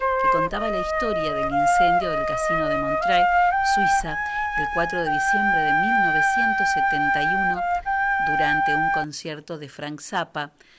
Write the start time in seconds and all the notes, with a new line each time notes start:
0.00 C5
0.50 D#5
1.50 F5
2.00 D#5
3.01 F5
3.51 G5
4.03 G#5
5.04 G5
7.55 F5
7.84 G5